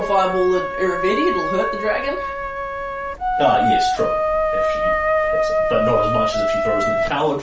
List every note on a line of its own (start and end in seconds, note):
0.00 3.16 C#5
3.18 3.96 F#5
3.96 6.30 D#5
6.30 7.09 E5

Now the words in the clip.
a fireball at Irovetti, it'll hurt the dragon. Ah, yes, true. If she hits him, but not as much as if she throws an empowered